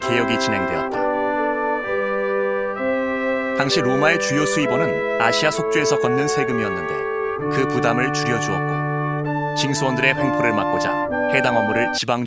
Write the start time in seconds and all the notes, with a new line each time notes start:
0.00 C4 E4 G4 C5
0.92 B3 D4 D5
1.36 A4
1.82 G3 G4 B4
2.75 C4 C5 E5
3.67 G3 B4 D5
4.61 G#3 E4 E5
5.51 A3 A4 C#5
6.01 F#4
6.48 G4
7.38 D3 F#4 D5
9.24 D4 A5
9.71 E4
10.14 D4 F4 D5
11.08 B3 D4 G5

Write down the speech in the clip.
개혁이 진행되었다. 당시 로마의 주요 수입원은 아시아 속주에서 걷는 세금이었는데 그 부담을 줄여주었고 징수원들의 횡포를 막고자 해당 업무를 지방